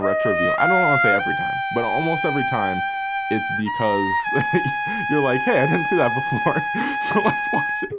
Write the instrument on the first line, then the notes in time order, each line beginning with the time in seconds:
trumpet
0.00 D#5
0.57 F5
1.19 G5
3.65 A#5
4.23 G#5